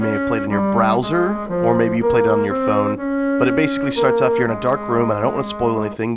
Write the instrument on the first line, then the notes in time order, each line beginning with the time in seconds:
bassoon
0.00 C#4
0.49 G3
1.01 G#3
1.48 F3
2.01 A#3
2.48 C4
2.96 C#4
3.95 A#3
4.46 G#3